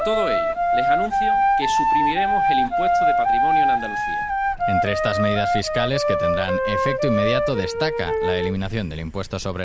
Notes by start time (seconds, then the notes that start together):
0.00 E5
0.54 F5
1.10 G5
1.60 A5
2.14 G5
2.70 F5
3.24 G5
3.77 G#5
4.28 G5
4.59 F5
4.84 D#5
5.34 F5
5.63 D#5
5.91 D5
6.46 C5
6.98 D5
7.53 A#4
8.05 A4